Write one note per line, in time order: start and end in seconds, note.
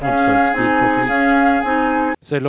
0.00 0.53 C#4
0.00 2.15 G#4
0.00 0.53 F5
0.53 1.07 C4
0.53 1.07 D#4
0.53 1.07 G#5
1.07 1.61 C#4
1.07 1.63 C#4
1.07 1.61 F5
1.61 2.15 C4
1.61 2.15 D#4
1.61 2.15 G#5